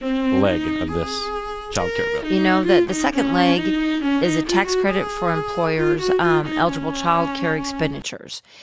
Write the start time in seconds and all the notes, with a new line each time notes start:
0.01 C4
0.44 D#4
0.88 G#4
1.78 A#4
2.22 D#4
2.64 F4
2.89 D#4
3.12 C#4
3.56 D#4
4.01 C#4
4.22 D#4
4.47 F4
4.64 F#4
4.87 G#4
5.78 F4
5.98 F#4
6.21 F4
6.45 D#4
6.65 C#4